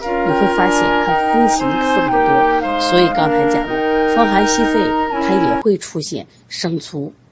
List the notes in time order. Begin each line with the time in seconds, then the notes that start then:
0.00 C#4 F4 A#4 F5
0.28 G5
0.54 D4 G#5
1.06 D#4 G5
1.56 C4 C5 G#5
2.08 A#3 G4 G5
2.60 G#3 C5 F5
3.14 A#3 D4 A#4
3.64 D#3 D#4 G5
4.57 D#4
4.72 A#5
5.11 C#4 E4 G#5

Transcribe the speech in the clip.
你会发现它的分型特别多。所以刚才讲的风寒息肺，它也会出现声粗、